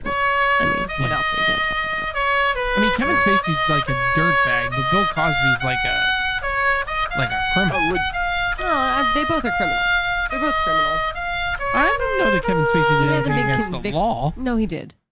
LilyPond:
\new Staff \with { instrumentName = "oboe" } { \time 4/4 \tempo 4 = 140 cis''2 dis''2~ | dis''4 cis''4 b'4 cis''4 | dis''4 cis''2 dis''4 | f''4 fis''2 cis''4 |
dis''8 f''8 fis''4 gis''8 fis''8 f''4 | dis''2 f''2 | dis''2 f''4 cis''4 | c''4 ais'2 gis'4 | }